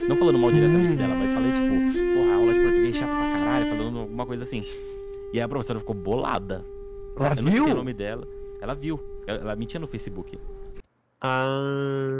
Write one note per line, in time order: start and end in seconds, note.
0.00 0.96 F4
0.96 1.94 C4
1.94 2.92 F4
2.92 3.90 D4
3.90 10.78 G4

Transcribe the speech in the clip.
Não falando mal diretamente Hum. dela, mas falei, tipo, porra, aula de português chata pra caralho, falando alguma coisa assim. E aí a professora ficou bolada. Ela Eu não citei o viu? nome dela. Ela viu. Ela mentia no Facebook. Ah.